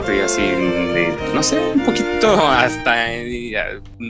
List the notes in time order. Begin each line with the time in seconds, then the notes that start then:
0.00 A3 F4 C5 F5
0.59 A#3 D5
0.90 A#4
1.17 C4 D#4 D#5
1.49 A4
1.75 D4 F4 A#4 F5
2.33 D#4 G5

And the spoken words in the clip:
Estoy así de, pues, no sé, un poquito hasta eh,